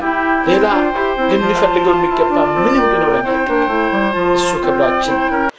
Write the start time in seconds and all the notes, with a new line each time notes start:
0.00 E4 G4 G5
0.45 C4 C5
0.70 D4 F4
0.94 E4 G4
1.16 C4 E4
1.39 F3 F4 A5
1.87 F4
2.09 E4
2.29 D4 D5
2.55 C4
2.75 A#3 G5
3.23 C4 E4 C5
3.45 A#3 D4
3.67 A3 E4
3.91 G3
4.11 F3 F4 A5
4.60 C4 G5
4.81 D5
5.03 E4
5.09 C5
5.30 C#4 A#4